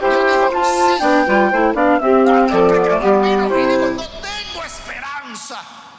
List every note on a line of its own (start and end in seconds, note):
0.00 0.50 E4
0.00 0.50 G4
0.00 0.99 C5
0.00 0.50 G5
0.50 1.00 F4
0.50 0.99 A5
0.99 1.26 B3
0.99 1.25 D4
0.99 1.24 D5
0.99 1.74 G5
1.25 1.52 G3
1.25 1.51 F4
1.25 1.50 B4
1.50 1.74 A3
1.50 1.75 E4
1.50 1.74 C5
1.74 1.99 B3
1.74 2.00 D4
1.74 1.99 D5
1.74 2.00 F5
2.00 2.75 C4
2.00 2.51 C4
2.00 2.50 G4
2.00 2.24 E5
2.24 2.49 F5
2.49 3.02 F3
2.49 2.99 A4
2.49 3.48 D5
2.75 2.87 B3
2.89 3.00 A3
2.99 3.52 G3
2.99 3.50 B3
2.99 3.99 G4
3.48 4.03 C3
3.48 4.00 E4
3.48 3.98 C5